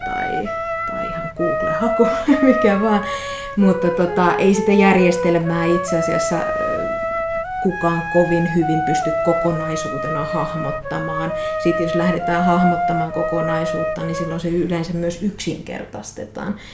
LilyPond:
\new Staff \with { instrumentName = "flute" } { \time 4/4 \tempo 4 = 133 fis''4 e''2 dis''4 | e''4 dis''4 cis''2 | b'4 gis'4 a'4 b'4 | cis''4 e''4 dis''4 e''4~ |
e''8 fis''8 gis''2 fis''4 | e''4 dis''2. | cis''4 dis''2 f''4~ | f''4 dis''2 cis''4 | }